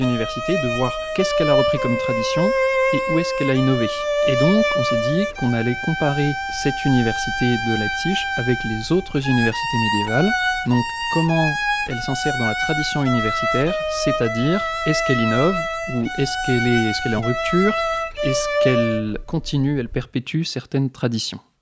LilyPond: \new Staff \with { instrumentName = "violin" } { \time 4/4 \tempo 4 = 101 dis''2 d''4 c''4~ | c''2 d''2~ | d''4 g''2.~ | g''2.~ g''8 gis''8 |
ais''4 fis''4 ais''4 gis''4 | fis''2 e''4 dis''4 | e''2. fis''4~ | fis''4 e''4. d''4. | }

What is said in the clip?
universités, de voir qu'est-ce qu'elle a repris comme tradition et où est-ce qu'elle a innové. Et donc, on s'est dit qu'on allait comparer cette université de Leipzig avec les autres universités médiévales. Donc, comment elle s'insère dans la tradition universitaire, c'est-à-dire est-ce qu'elle innove ou est-ce qu'elle est, en rupture Est-ce qu'elle continue, elle perpétue certaines traditions